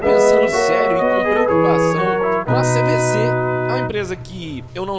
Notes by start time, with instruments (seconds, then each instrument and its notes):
0.00 tuba G#3, trombone B3, horn D#5, trumpet E5
0.50 tuba A#3, trombone F#4, horn C#5
0.98 tuba B3, trumpet D#5
1.23 trombone G#4, horn B4
1.35 trombone A4
1.47 tuba E3, trombone G#4, trumpet C#5
1.95 tuba F#3, trombone F#4, horn A#4
2.22 trombone E4
2.46 tuba B2, trombone D#4, horn F#4, trumpet B4